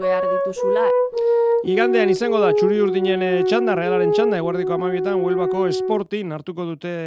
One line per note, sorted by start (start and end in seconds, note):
0.00 0.54 C#5
0.56 1.11 B4
1.12 1.64 A#4
1.64 2.19 F#4
2.20 2.74 G#4
2.74 3.82 F#4
3.82 4.37 G#4
4.40 6.05 F#4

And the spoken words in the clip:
behar dituzula. Igandean izango da txuri urdinen eh, txanda, realaren txanda, eguardiko amabietan, huelbako esportin hartuko dute